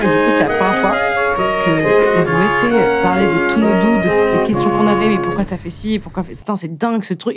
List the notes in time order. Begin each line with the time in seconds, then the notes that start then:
0.00 G#3 D#4 C5 G#5
0.45 A#3 G#4 D#5 F#5
0.71 C4
0.88 C#4 F5
1.13 C#5
1.36 F#3 A#4 D#5
1.79 G#3 G#4 C5
2.05 F#4
2.25 C#3 F4 G#4 C#5
2.69 A#3 C#4 A#4 F#5
3.12 G#3 F4 F5
3.59 F#3 A#4 D#5
4.05 G#3 C4 G#4
4.27 F#4
4.49 C#3 G#3 F4 C#5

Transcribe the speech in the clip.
Et du coup, c'était la première fois que on pouvait, tu sais, parler de tous nos doutes, de toutes les questions qu'on avait. Mais pourquoi ça fait ci? Pourquoi Putain, c'est dingue ce truc.